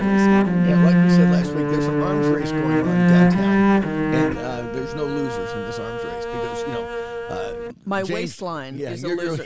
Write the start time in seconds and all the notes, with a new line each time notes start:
0.00 G3
0.45 F3
1.43 D3
2.39 D#3
2.84 F3
3.33 G3
3.84 D#3
4.32 A#3